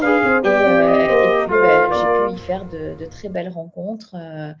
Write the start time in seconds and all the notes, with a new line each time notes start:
0.00 D4 G#4 B4 F5
0.23 C4 C5
0.43 B3 G4 D5 G5
0.64 C4
0.86 D#5
1.06 A#3 C5
1.40 A#4
1.48 A3 F4 C5 F5
1.90 A#3 A#4 D5